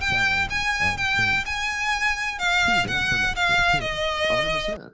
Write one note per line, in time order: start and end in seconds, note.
0.00 0.48 G5
0.50 0.97 G#5
0.97 1.45 G5
1.45 2.38 G#5
2.38 2.86 F5
2.87 3.35 F#5
3.35 3.80 F5
3.80 4.75 D#5